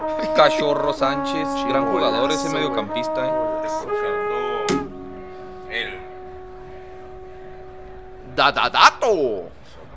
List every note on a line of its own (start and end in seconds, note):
0.00 0.97 D#4
0.97 2.87 C#4
2.87 3.84 D#4
3.88 4.84 G#4
4.84 9.18 F#4